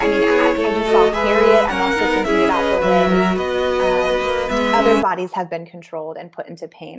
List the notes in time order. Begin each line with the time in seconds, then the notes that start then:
0.00 C#4 E4 G#4 C#5
0.27 B3
0.56 A3 A4
0.86 F#4 D#5
1.12 G#3 G#4 B4 E5
1.67 A#3 C#4 A#4 F#5
1.96 B3 D#4
2.24 C#4 E4 G#4 E5
2.50 G#4 B4 D#5
2.80 F#3 F#4 E5
3.08 A#4
3.35 B3 B4 D#5
4.20 A#3
4.48 G#3 B3 E5
4.76 C#4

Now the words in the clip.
I mean, I, I just saw Harriet. I'm also thinking about the way um, other bodies have been controlled and put into pain.